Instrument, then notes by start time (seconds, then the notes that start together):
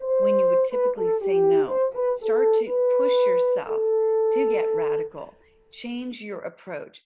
horn
0.00 C5
0.70 B4
0.96 A4
1.20 G4
1.67 C5
1.94 B4
2.21 A4
2.66 B4
3.66 A4